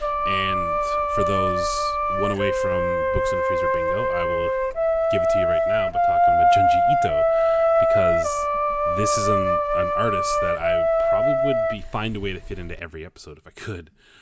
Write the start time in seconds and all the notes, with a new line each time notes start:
0.00 D5
2.37 C5
4.74 E5
5.92 F5
7.07 E5
8.23 D5
10.59 E5